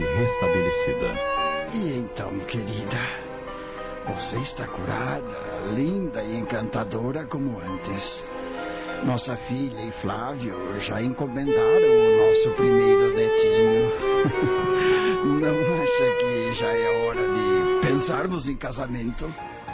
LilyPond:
\new Staff \with { instrumentName = "violin" } { \time 4/4 \tempo 4 = 105 b'2 cis''4 b'4~ | b'1~ | b'1~ | b'1~ |
b'1 | a'2 g'4 a'4~ | a'8 g'8 fis'2 b'4~ | b'4 ais'4 fis'2 | }